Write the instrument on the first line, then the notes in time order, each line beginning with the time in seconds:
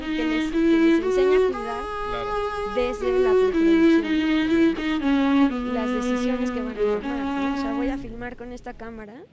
viola
0.00 D#4
0.53 E4
1.01 F#4
1.52 G#4
3.01 F#4
3.53 E4
4.02 D#4
4.48 E4
4.77 D#4
5.00 C#4
5.49 B3
6.75 G#3
7.02 C#4